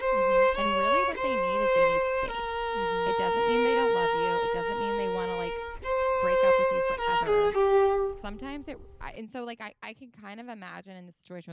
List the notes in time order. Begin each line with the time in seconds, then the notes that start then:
0.00 C5
0.55 C#5
1.16 C5
2.27 A#4
5.83 C5
6.97 A#4
7.26 G#4
7.54 G4